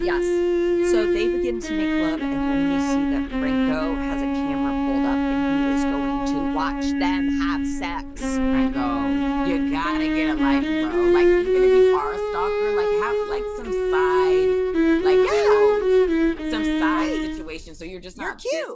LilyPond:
\new Staff \with { instrumentName = "viola" } { \time 4/4 \tempo 4 = 110 f'2. dis'4 | cis'2 c'4 cis'4~ | cis'1~ | cis'2. c'4 |
cis'2 dis'4 cis'8 dis'8 | f'4 fis'4 gis'2~ | gis'4 fis'2 e'8 fis'8 | gis'4 fis'8 e'8 dis'2 | }